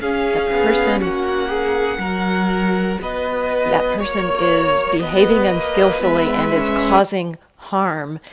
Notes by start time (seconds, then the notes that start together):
0.00 C#4 G#4 F5
0.50 B3
1.00 A#3 F#4 F#5
1.48 G#4
1.97 F#3 F#4 A#4
3.01 B3 B4 D#5
3.99 A#3 C#5
4.99 B3 B4 D#5
5.50 A#3
5.99 G#3 B3 E5
6.53 C#4